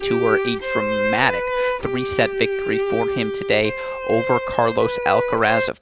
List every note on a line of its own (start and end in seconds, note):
0.00 0.59 G4
0.61 1.20 C5
1.20 1.80 B4
1.80 3.60 G4
3.62 4.78 C5
4.78 5.38 B4
5.42 5.69 C5